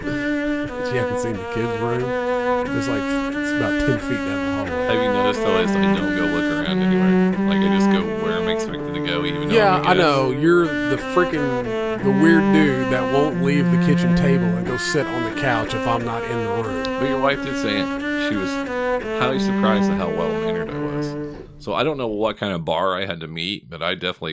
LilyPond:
\new Staff \with { instrumentName = "cello" } { \time 4/4 \tempo 4 = 90 d'4 b4 ais4 b4 | cis'4 d'4 cis'4 b4 | a8 g8 d'4 fis4 g4 | a4 d2. |
d'8 c'8 b8 a8 g4 c'4 | f2 f'8 e'8 d'8 c'8 | ais4 c'4 cis'4 d'8 cis'8 | b8 a8 g4 a4 d4 | }